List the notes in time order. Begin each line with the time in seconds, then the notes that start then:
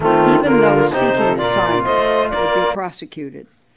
0.00 D#3 A3 C4 F4
0.44 D3 A#3 F4 A#4
0.92 C3 D#4 G4 C5
1.15 A4
1.37 A#2 F4 A#4 D5
1.83 A3 C5 D#5
2.30 A#3 A#4 D5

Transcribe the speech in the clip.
even those seeking asylum, would be prosecuted.